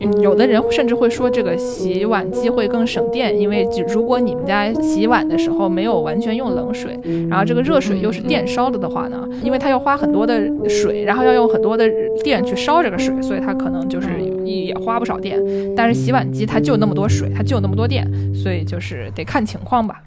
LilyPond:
\new Staff \with { instrumentName = "tuba" } { \time 4/4 \tempo 4 = 102 gis4 ais4 b4 fis4 | b4 ais8 gis8 ais4 b8 cis'8 | dis'4 e'4 ais4 b4 | e4 fis4 b2 |
cis'4 d'4 gis4 a4~ | a4 b4 c'2 | fis2 g4 c4 | d4 g,2. | }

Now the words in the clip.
有的人甚至会说这个洗碗机会更省电，因为如果你们家洗碗的时候没有完全用冷水，然后这个热水又是电烧的的话呢，因为它要花很多的水，然后要用很多的电去烧这个水，所以它可能就是也花不少电。但是洗碗机它就那么多水，它就那么多电，所以就是得看情况吧。